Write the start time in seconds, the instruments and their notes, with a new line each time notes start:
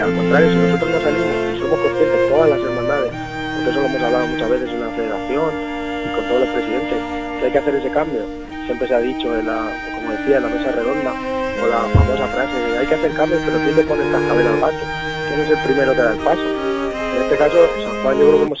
0.00 cello F3, viola C4, violin A4 F5
0.79 cello A3, viola F4, violin C5
1.55 cello A#3, violin A#4 C#5
1.93 violin C5
2.30 cello A#2, violin D5
3.11 cello D#3, viola D#4, violin G5
4.63 cello A#3, viola D4, violin F5
8.48 cello D#4, viola D#4, violin G5
10.02 cello D4
10.78 cello C4, violin C5
11.55 cello G#3, violin F5
12.31 cello A#3, viola D4, violin A#4
13.08 cello D#3, viola D#4, violin G5
13.87 cello D3, viola F4, violin G#5
14.65 cello D#3, viola D#4, violin G5
16.18 cello D#4, viola G4, violin D#5
16.56 cello C#4
16.91 cello C4, viola G#4, violin C5
17.35 cello A#3
17.74 cello G#3
18.09 viola F#4, violin A#4